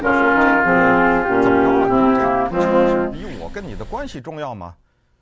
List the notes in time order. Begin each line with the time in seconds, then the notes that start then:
0.00 C#3 C#4 F4 A#4
0.34 D#3
0.62 F3 C4 G#4
1.23 A#2 C#4 G4
1.87 C3 C4 E4
2.19 A#3
2.49 F3 G#3 C4 F4